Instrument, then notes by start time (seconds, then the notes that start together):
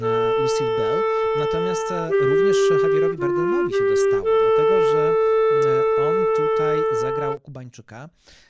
clarinet
0.00 A4
2.09 G4
3.17 F4
3.69 G4
4.22 A4